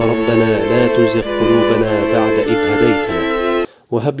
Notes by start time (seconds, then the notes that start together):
0.00 A2 E4 A4 C#5
0.61 A3 C5
1.22 G#3 F4 B4 D5
1.81 A3 E4 A4 C5
2.44 D4 F5
3.06 C4 E4 E5
3.39 F4